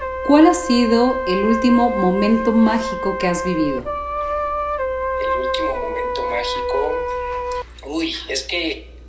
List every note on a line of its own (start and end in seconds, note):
0.00 3.81 C5
3.84 4.77 D5
4.77 5.73 C5
5.73 7.62 B4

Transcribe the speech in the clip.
¿Cuál ha sido el último momento mágico que has vivido? El último momento mágico. Uy, es que